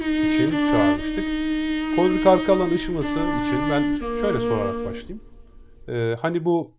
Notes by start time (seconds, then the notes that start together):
0.00 D#4
0.51 D4
0.97 D#4
3.02 D4
4.00 A#3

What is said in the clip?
için çağırmıştık. Kozmik arka alan ışıması için ben şöyle sorarak başlayayım. Ee, hani bu